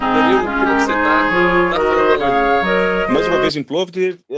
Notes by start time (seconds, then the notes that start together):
0.00 G#2 C4 D#4 G#4
0.42 G#3 C#4 F4
0.64 G4 A#4
0.86 D#4 G#4 C5
1.29 F3 F4 C#5
1.73 D#3 F#4 A#4 D#5
1.96 C5
2.17 C#3 G#4 C#5 F5
2.61 F#3 A#4 D#5
3.07 G#3 G#4 C5
3.28 F#4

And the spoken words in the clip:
Danilo, como que você tá? Tá falando de onde, meu cara? Mais uma vez em Plovdiv.